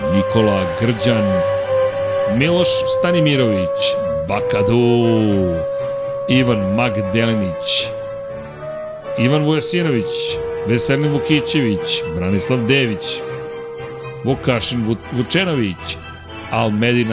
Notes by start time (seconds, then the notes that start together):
0.00 C5
0.97 C#5
1.66 C5
1.89 C#5
2.39 C5
3.32 C#5
4.28 B4
4.78 A#4
4.99 B4
5.24 C#5
8.57 D#5
9.03 C#5
9.51 A#4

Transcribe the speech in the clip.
Nikola Grđan, Miloš Stanimirović, Bakadu, Ivan Magdelinić, Ivan Vujasinović, Veselin Vukićević, Branislav Dević, Vukašin Vučenović, Almedin